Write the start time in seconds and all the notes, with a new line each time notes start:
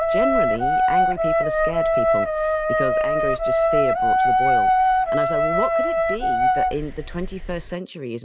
0.00 E5
0.58 F#5
1.16 E5
1.42 D#5
1.72 E5
2.25 D#5
3.38 E5
3.94 F#5
5.05 E5
6.18 F#5